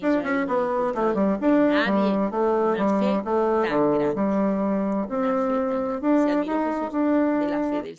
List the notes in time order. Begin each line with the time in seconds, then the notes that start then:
0.01 D4
0.23 C#4
0.47 B3
0.94 A3
1.14 G3
1.41 D4
1.85 G3
2.31 A3
2.77 G3
3.24 A3
3.68 D3
4.15 G3
5.09 C4
6.01 D4
6.46 D#4
6.91 D4